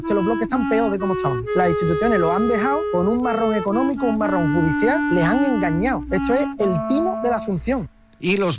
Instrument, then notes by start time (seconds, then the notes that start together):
clarinet
0.00 E4
0.47 C#4
0.96 F#4
1.43 G#4
3.20 A4
3.68 E4
3.93 C#4
4.17 D4
6.06 C#4
6.56 A3